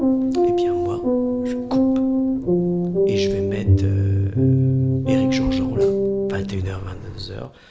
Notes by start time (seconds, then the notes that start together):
0.00 C4
0.35 F4
1.03 B3
1.71 C4
2.46 F3
2.93 G3
3.65 G2
4.35 C3
5.05 C4
5.75 G3